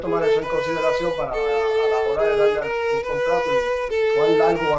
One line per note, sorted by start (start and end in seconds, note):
0.04 0.21 G#4
0.21 0.42 A4
0.42 1.28 B4
1.33 2.18 A4
2.18 2.61 G#4
2.62 3.03 A#4
3.03 3.89 B4
3.89 4.54 A4
4.54 4.76 A#4